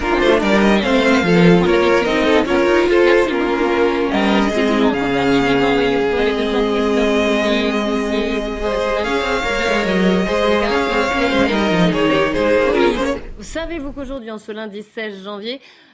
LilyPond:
<<
  \new Staff \with { instrumentName = "violin" } { \time 4/4 \tempo 4 = 146 ais'8 c''8 d''8 dis''8 f''2 | cis''4 dis''4 cis''4 c''4 | ais'2 dis''2 | f''2. dis''4~ |
dis''1~ | dis''2 f''2 | dis''2 f''2 | dis''4 cis''4 c''4 ais'8 c''16 cis''16 | }
  \new Staff \with { instrumentName = "violin" } { \time 4/4 f'4 ais'4 c''4 a'4 | ais'4. a'8 ais'4 a'4 | f'2 ais'4 gis'4~ | gis'1~ |
gis'1~ | gis'4 c''4 cis''2~ | cis''4 c''4 cis''4. c''8 | ais'4 gis'8 g'8 gis'2 | }
  \new Staff \with { instrumentName = "viola" } { \time 4/4 d'2 c'4 f'4~ | f'4 dis'4 f'2 | cis'2. c'4 | cis'2. c'4~ |
c'1~ | c'4 gis'2 ais'4~ | ais'4 gis'2 cis'4 | dis'2. f'8 cis'8 | }
  \new Staff \with { instrumentName = "cello" } { \time 4/4 ais8 a8 g4 a4 f4 | ais4 c'4 cis'8 dis'8 f'4 | ais2 g4 gis4 | cis2. gis4~ |
gis1~ | gis2 cis'8 c'8 ais8 gis8 | fis4 gis4 cis'8 c'8 ais8 gis8 | g8 f8 dis4 gis8 ais8 cis'8 ais8 | }
>>